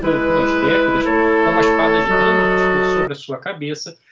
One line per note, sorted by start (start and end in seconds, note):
0.00 1.03 G#3
0.00 2.03 E4
0.00 1.04 B4
0.00 1.05 B4
1.04 2.07 A3
1.04 3.07 A4
1.04 2.07 C#5
2.07 3.07 F#3
2.07 3.07 F#4
2.07 3.07 D#5